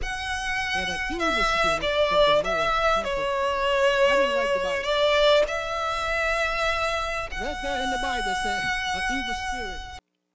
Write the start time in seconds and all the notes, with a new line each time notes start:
0.02 F#5
1.18 E5
1.81 D5
2.44 E5
3.03 C#5
4.83 D5
5.47 E5
7.31 F#5